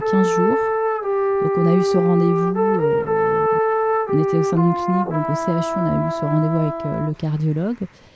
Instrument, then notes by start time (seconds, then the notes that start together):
trombone
0.00 A4
1.02 G4
2.54 A4
2.79 A#4
3.06 A4
4.07 G4
4.56 F4
5.09 E4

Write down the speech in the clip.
15 jours. Donc on a eu ce rendez-vous, on était au sein d'une clinique, donc au CHU, on a eu ce rendez-vous avec le cardiologue.